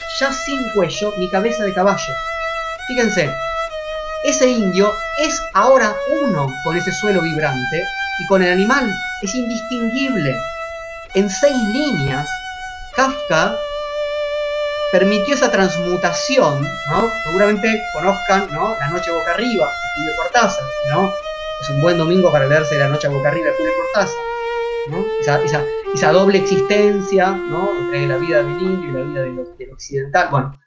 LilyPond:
\new Staff \with { instrumentName = "violin" } { \time 4/4 \tempo 4 = 65 e''4 dis''4 e''4 fis''8 e''8 | dis''4 e''4 cis''4 fis''4 | g''4 fis''4 e''2 | fis''2 d''2~ |
d''2 e''4 f''4 | e''4 f''4 d''4 dis''4 | d''4 c''4 ais'4 a'4 | g'4. f'2~ f'8 | }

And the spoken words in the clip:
ya sin cuello ni cabeza de caballo. Fíjense, ese indio es ahora uno con ese suelo vibrante y con el animal, es indistinguible. En seis líneas, Kafka permitió esa transmutación, ¿no? Seguramente conozcan, ¿no? La noche boca arriba de Julio Cortázar, si no, es un buen domingo para leerse La noche boca arriba de Julio Cortázar, ¿no? Esa, doble existencia, ¿no? Entre la vida del indio y la vida del, occidental. Bueno,